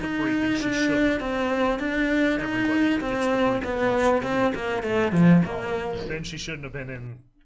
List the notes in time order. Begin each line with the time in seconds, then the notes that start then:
0.00 D#4
0.60 D4
1.20 C4
1.79 D4
2.39 D#4
3.00 C4
3.64 B3
4.22 C4
4.55 A#3
4.83 A3
5.12 F3
5.45 A#3